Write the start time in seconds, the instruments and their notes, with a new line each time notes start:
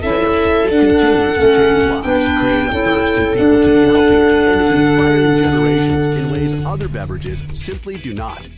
0.00 tuba C#4, clarinet E4, viola A4, violin E5
0.69 tuba D4, clarinet D4, violin F#5
1.36 tuba A3, clarinet C#4
2.02 tuba B3, clarinet D4, viola B4, violin G5
2.70 tuba C#4, clarinet E4, viola A4
3.36 clarinet D4, tuba D4, violin F#5
4.68 tuba D3